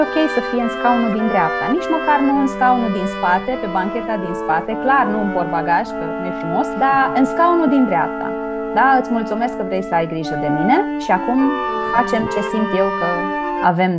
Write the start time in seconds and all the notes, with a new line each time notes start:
0.00 B3 G4 D5 G5
0.58 C4 C5 E5
1.16 B3 D5 F5
1.76 C4 C5 E5
2.31 G3 B4 D5
3.49 G#3 E4 E5
4.07 A3 A4 C#5
4.67 D3 D4 F#5
4.95 E3
5.24 F#3
5.54 D3
5.80 A3 C#4 E5
10.18 D4 F#5
10.78 A5
11.07 C#4 E4
11.37 B3 F#4 D5
11.65 A3
11.93 G3 G4 A#5
12.23 A3 C5
12.50 G3 D5
13.11 D4 A5
13.39 F4
13.56 C5